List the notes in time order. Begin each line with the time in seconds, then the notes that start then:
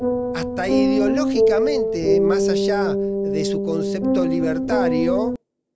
0.00 B3
0.68 C4
1.34 A3
2.03 G3
4.01 C4
4.68 B3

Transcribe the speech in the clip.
hasta ideológicamente, más allá de su concepto libertario,